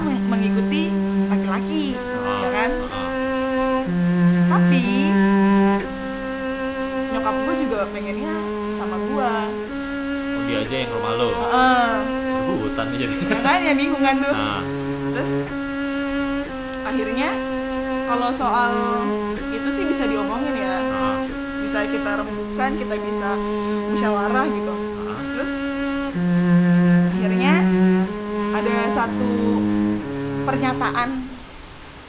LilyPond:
\new Staff \with { instrumentName = "cello" } { \time 4/4 \tempo 4 = 62 g2 b4 c'4 | f4 g4 c'2 | gis2 cis'4 ais4 | c'4 cis'2 cis4 |
cis'4 c'2 gis4 | cis'4 c'4 cis'4 gis4~ | gis2 cis'4 f4 | fis4 gis4 gis,4 cis4 | }